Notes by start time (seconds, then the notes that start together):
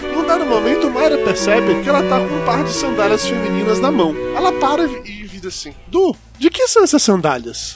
0.00 B3 D4 F#4 D5
0.47 E4 G#4
0.92 A3 F#4 A4 C#5
1.37 G3 E4 A#4
1.82 F#3 F#4 B4 D5
2.28 E3 G4 C#5
2.73 C#3 E4 A#4
2.98 G#4
3.17 F#3 C#4 A#4
3.66 F#4
3.90 E4
4.09 B2 D#4 F#4 B4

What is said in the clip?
Em um dado momento, Mayra percebe que ela tá com um par de sandálias femininas na mão. Ela para e vira assim: Du, de que são essas sandálias?